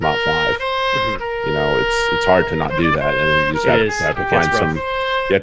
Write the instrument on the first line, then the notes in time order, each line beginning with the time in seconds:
oboe
0.01 A#4
0.59 C5
1.19 A#4
2.69 C5
2.81 D5
2.99 C5
3.53 A#4
3.87 G#4
4.15 G4
4.75 C5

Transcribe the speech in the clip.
not five. Mhm. You know, it's it's hard to not do that. And then you just have, have to It find some you have